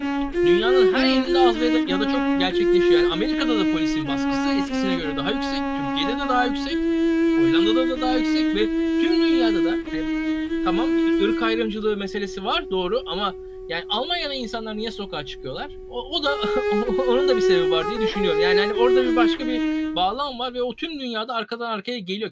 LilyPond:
\new Staff \with { instrumentName = "viola" } { \time 4/4 \tempo 4 = 96 cis'8 f'8 fis'8 c'8 f'8 dis'8 cis'4 | f'4 dis'4. cis'4 c'8 | cis'2~ cis'8. e'4~ e'16~ | e'8. dis'4 e'2 dis'16~ |
dis'8. e'2 fis'4~ fis'16~ | fis'1~ | fis'2 gis'4 fis'4~ | fis'8 gis'16 a'16 gis'4 fis'8 e'8 dis'4 | }